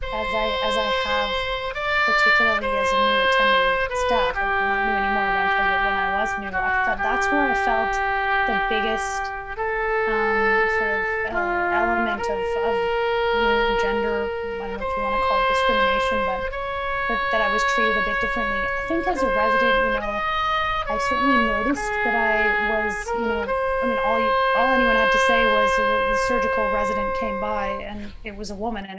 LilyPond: \new Staff \with { instrumentName = "oboe" } { \time 4/4 \tempo 4 = 69 c''2 d''4 c''4~ | c''8 b'8 g'2~ g'8 fis'8 | g'2. a'4~ | a'4 f'4 ais'2~ |
ais'4 c''2 cis''4~ | cis''2 c''4 dis''4 | cis''4 gis'4. ais'8 c''4~ | c''1 | }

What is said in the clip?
as i as i have particularly as a new attending staff i'm not new anymore but i'm talking about when i was new i felt that's where i felt the biggest um, sort of uh, element of of you know gender. I don't know if you want to call it discrimination, but that that I was treated a bit differently. I think as a resident, you know, I certainly noticed that I was, you know, I mean, all you, all anyone had to say was the, the, surgical resident came by and it was a woman, and